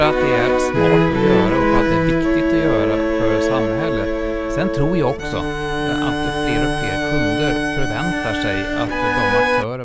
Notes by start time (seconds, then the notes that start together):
0.00 B3 D#4 F#4 B4
0.73 E3 E4 G#4
1.12 F#3 A4
1.48 G#3 B4
1.86 E3
2.19 A3 A4 C#5
5.18 D3 D4 F#5
8.12 D4
8.90 B3 B4 G#5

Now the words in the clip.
att det är smart att göra och för att det är viktigt att göra för samhället. Sen tror jag också Eh, att fler och fler kunder förväntar sig att de aktörer